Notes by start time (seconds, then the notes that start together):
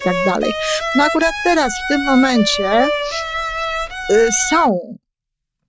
0.00 C#5
0.41 D#5
0.79 E5
1.19 G#5
1.58 F#5
2.34 D5
3.11 E5
3.90 F#5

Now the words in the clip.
tak dalej. No akurat teraz, w tym momencie, y, są